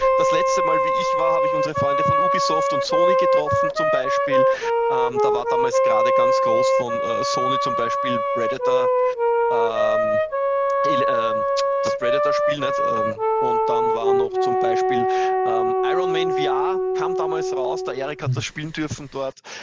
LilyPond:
\new Staff \with { instrumentName = "saxophone" } { \time 4/4 \tempo 4 = 105 c''2. cis''4~ | cis''4 c''4 cis''8 dis''8 cis''8 c''8 | ais'4 gis'8 ais'8 c''2 | cis''2. b'4 |
ais'4 dis''4 cis''2~ | cis''4 d''4 cis''4 a'4~ | a'8 g'8 fis'2.~ | fis'1 | }